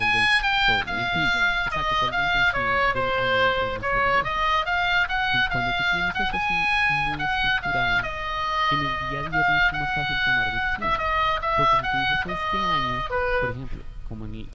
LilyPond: \new Staff \with { instrumentName = "oboe" } { \time 4/4 \tempo 4 = 142 gis''4 g''4 f''2 | dis''4 f''4 cis''4 c''4~ | c''4 cis''4 dis''4 f''4 | fis''4 f''4. fis''8 gis''4~ |
gis''4 fis''4 f''4 dis''4~ | dis''2 f''4 fis''4~ | fis''4. e''8 dis''4 e''4 | fis''4 dis''2 b'4 | }